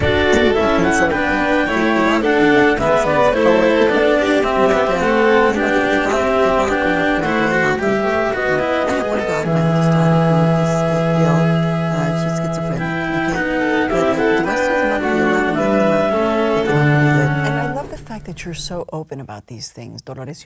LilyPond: <<
  \new Staff \with { instrumentName = "clarinet" } { \time 4/4 \tempo 4 = 108 d''4 e''8 fis''8 g''2 | fis''4 e''8 d''8 c''4 d''4 | e''4 fis''4 g''4 e''4 | g''4 fis''4 e''4 dis''4~ |
dis''4 e''2.~ | e''2. g''4 | fis''4 e''8 fis''8 g''4 fis''4 | e''2 fis''2 | }
  \new Staff \with { instrumentName = "violin" } { \time 4/4 a'2 b'4 cis''4 | a'4 b'4 a'4. g'8~ | g'4 a'4 g'2~ | g'4 c''4 b'2~ |
b'1~ | b'1~ | b'8 a'8 g'8 a'8 b'4 fis'4 | b'4 a'2. | }
  \new Staff \with { instrumentName = "cello" } { \time 4/4 fis'4 e'4 d'4 e'4 | d'4 b4 e'4 d'4 | c'8 b16 c'4~ c'16 d'4 c'4 | d'4 e'8 fis'8 g'4 fis'8 e'8 |
fis'16 gis'16 a'8 gis'2.~ | gis'2. e'4 | dis'4 e'4 d'2~ | d'4 cis'4 d'4 cis'4 | }
  \new Staff \with { instrumentName = "double bass" } { \time 4/4 d'4 cis'4 b4 a4 | d'4 gis4 a4 b4 | c'4 a4 b4 c'4 | b4 a4 g8 a8 b4~ |
b4 e2.~ | e1 | b4 c'4 b4 a4 | g4 a4 d2 | }
>>